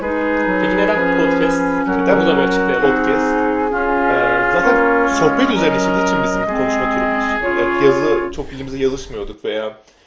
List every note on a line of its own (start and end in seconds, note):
0.00 0.46 G#3
0.00 0.95 D#4
0.00 1.85 G#4
0.00 1.85 B4
0.46 0.92 F#3
0.93 1.85 F3
0.93 2.77 C#4
1.85 2.77 F#3
1.85 3.70 F#4
1.85 2.80 A#4
2.77 3.71 C4
2.77 3.69 D#4
2.77 4.61 G#4
3.69 6.46 C#4
3.69 4.62 C#4
3.69 5.53 F4
4.61 5.08 A#3
4.61 5.53 C#5
5.10 5.54 G#3
5.53 6.46 F#3
5.53 6.46 A#4
5.53 7.39 D#5
6.46 7.38 G#3
6.46 7.40 C4
6.46 8.31 G#4
7.40 8.32 C#3
7.40 8.34 F4
7.40 8.33 C#5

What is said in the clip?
Peki neden podcast? Neden Onu da bir açıklayalım. podcast. Ee, zaten sohbet üzerine işlediği için bizim konuşma türümüz. Ya yazı çok dilimize yazışmıyorduk veya